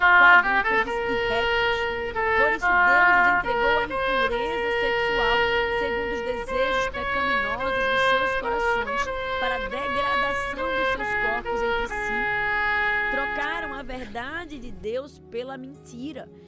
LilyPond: \new Staff \with { instrumentName = "oboe" } { \time 4/4 \tempo 4 = 139 f'4 g'8 a'8 ais'2~ | ais'4 a'4 f'2 | ais'4 c''4 ais'2~ | ais'2. c''4 |
cis''4. c''2 ais'8~ | ais'8 cis''8 c''4. cis''4.~ | cis''8 c''4 gis'4 ais'4 gis'8~ | gis'1 | }